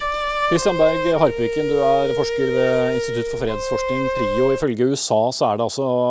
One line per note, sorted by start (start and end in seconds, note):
0.00 0.56 D5
0.56 1.14 C5
1.15 3.46 A#4
3.47 4.63 C5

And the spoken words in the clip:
Kristian Berg Harpviken, du er forsker ved Institutt for fredsforskning, PRIO. Ifølge USA så er det altså